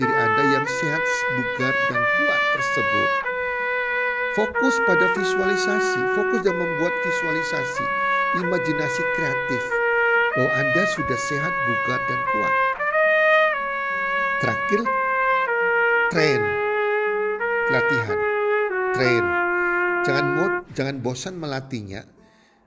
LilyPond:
\new Staff \with { instrumentName = "trumpet" } { \time 4/4 \tempo 4 = 93 a'4 b'4. cis''8 d''4 | cis''4 b'2 ais'4 | fis'2 b'2 | cis''4 b'2 ais'4 |
dis''4 cis''2 c''8. d''16 | dis''4 cis''2 c''4 | ais'4 gis'2 ais'4 | gis'4 fis'8 f'2~ f'8 | }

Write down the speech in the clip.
diri Anda yang sehat, bugar, dan kuat tersebut. Fokus pada visualisasi, fokus dan membuat visualisasi, imajinasi kreatif bahwa Anda sudah sehat, bugar, dan kuat. Terakhir, train, latihan, train. Jangan mod, jangan bosan melatihnya.